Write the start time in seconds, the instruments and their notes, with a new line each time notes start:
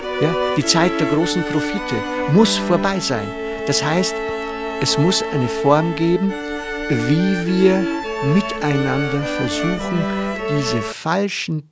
0.00 cello B3, viola F#4, violin B4 D5
0.60 cello C#4, viola E4, violin A4 E5
1.18 cello D4, viola D4, violin F#5
1.75 cello B3, violin B4
2.36 cello G3, violin E5
2.90 cello A3, viola C#4, violin A4
6.28 cello D4, viola D4, violin F#5
7.17 violin G5
7.44 cello C#4, viola E4, violin A5
8.01 cello A3, viola A4, violin C#5
8.59 cello D4, violin D5 F#5
8.89 cello C#4
9.19 cello B3, viola D4, violin G5
9.48 cello A3, violin F#5
9.77 cello G3, viola B4, violin E5
10.35 cello A3, viola A4, violin C#5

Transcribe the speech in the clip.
Ja, die Zeit der großen Profite muss vorbei sein. Das heißt, es muss eine Form geben, wie wir miteinander versuchen, diese falschen